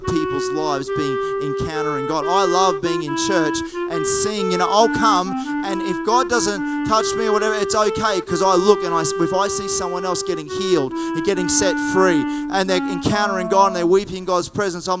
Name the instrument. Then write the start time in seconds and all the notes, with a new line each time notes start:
clarinet
0.01 F#4
0.85 G4
1.71 A4
2.19 G4
2.81 F4
3.04 E4
3.71 F4
3.90 G4
4.35 A4
4.78 D4
5.22 C4
5.43 D4
5.65 E4
6.08 F4
6.29 E4
6.52 D4
6.95 G4
7.81 A4
8.26 G4
10.45 F#4
10.86 E4
11.31 D4
12.62 C#4
13.06 A3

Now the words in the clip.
people's lives being encountering God. I love being in church and seeing, you know, I'll come and if God doesn't touch me or whatever, it's okay because I look and I, if I see someone else getting healed and getting set free and they're encountering God and they're weeping in God's presence, I'm